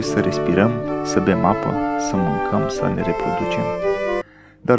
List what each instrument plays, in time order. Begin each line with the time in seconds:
0.00 tuba D3, saxophone A3, viola F#4, flute D5
0.80 tuba D4, saxophone F#4, viola A4
1.26 tuba C#4, saxophone E4, flute E5
1.69 saxophone D4, tuba D4, flute F5
2.12 tuba B3, viola G4, flute G5
2.52 tuba C4, saxophone C4, flute E5
2.74 tuba B3, saxophone D4, flute D5
2.95 tuba A3, saxophone A4, viola C5, flute E5
3.16 tuba G3, flute F5
3.39 tuba F3, flute D5
3.79 tuba G3, saxophone G4, viola B4
4.02 saxophone F4